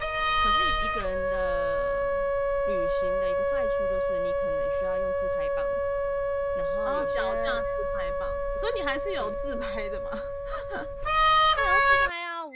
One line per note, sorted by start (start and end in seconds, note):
0.00 1.03 D#5
1.03 11.03 C#5
11.05 11.56 D#5
11.56 12.09 C#5